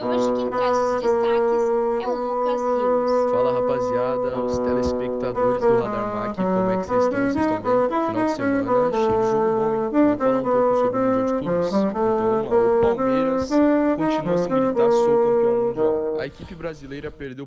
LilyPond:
\new Staff \with { instrumentName = "bassoon" } { \time 4/4 \tempo 4 = 118 b,4 b4 ais2 | b1~ | b8 b,2 b8 ais8 gis8~ | gis8 fis4 b8 cis'8 dis'8 b8 e'8 |
dis'8 cis'8 b8 a2 d'8 | c'8 b4 c'4 f8 g8 a8~ | a8 ais4 c'4 d'4 dis'8 | f8 c'8 ais2 dis4 | }